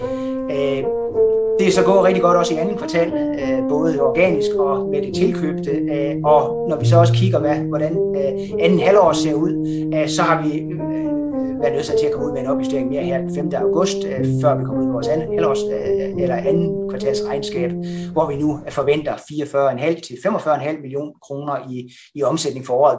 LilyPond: \new Staff \with { instrumentName = "tuba" } { \time 4/4 \tempo 4 = 106 c'4. ais8 a4 ais4~ | ais4 dis'8 d'8 c'4 ais8 gis8 | g4 f4 dis4 ais4 | ais,4 dis4 g4 gis8 ais8 |
dis2. dis'8 d'8 | c'8 ais8 a8 b8 c'4 f4 | g4 c4 c'8 ais8 gis4 | g8 f8 g4 gis4 f4 | }